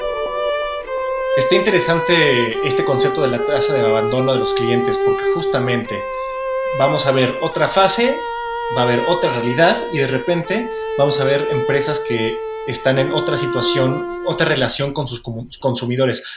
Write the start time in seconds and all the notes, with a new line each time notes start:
0.00 D5
0.86 C5
1.66 B4
2.52 G4
3.36 G#4
4.17 G4
5.85 C5
7.51 A#4
10.44 A4
12.94 F4